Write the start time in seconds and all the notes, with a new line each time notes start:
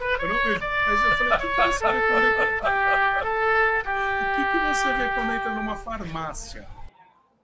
0.00 B4
0.18 C#5
0.60 D5
1.39 C#5
1.80 A4
2.64 G4
3.22 A4
3.84 G4